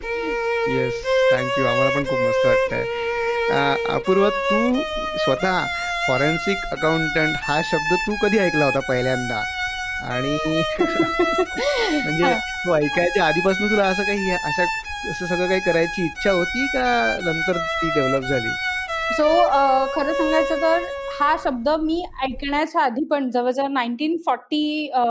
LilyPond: \new Staff \with { instrumentName = "violin" } { \time 4/4 \tempo 4 = 89 ais'4. c''8 cis''4 c''4 | ais'2 cis''4 dis''4 | f''2 fis''4 a''4 | gis''4 fis''2 dis''4 |
e''4 fis''2 gis''4 | fis''8 gis''8 a''4 gis''2 | fis''4 g''8 fis''8 e''4 fis''4 | e''8 d''8 cis''2. | }